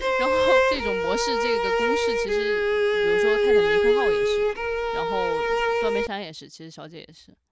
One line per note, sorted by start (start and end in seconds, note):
0.00 0.76 C5
0.78 2.27 A#4
2.27 4.55 G#4
4.55 6.07 A#4